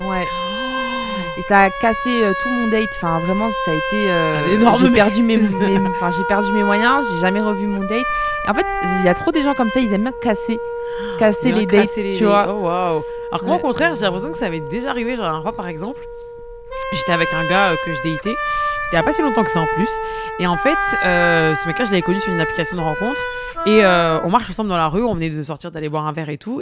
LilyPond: \new Staff \with { instrumentName = "oboe" } { \time 4/4 \tempo 4 = 79 c''2 cis''2 | c''2.~ c''16 ais'8.~ | ais'2~ ais'16 d''4 g'8.~ | g'16 c''4 ais'2~ ais'8.~ |
ais'1~ | ais'2 c''2 | d''4 a'2 g'4~ | g'4 a'4 b'4 e'4 | }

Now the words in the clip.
Ouais. Et ça a cassé euh, tout mon date. Enfin, vraiment, ça a été. euh, énorme j'ai perdu mes, mes- enfin, j'ai perdu mes moyens. J'ai jamais revu mon date. Et en fait, il y a trop des gens comme ça. Ils aiment bien casser, casser Bien les dates, casser les tu vois. Oh. Alors que moi, au contraire, j'ai l'impression que ça m'est déjà arrivé. Genre, un fois, par exemple, j'étais avec un gars euh, que je datais. C'était il y a pas si longtemps que ça en plus. Et en fait, euh, ce mec-là, je l'avais connu sur une application de rencontre. Et euh, on marche ensemble dans la rue. On venait de sortir, d'aller boire un verre et tout.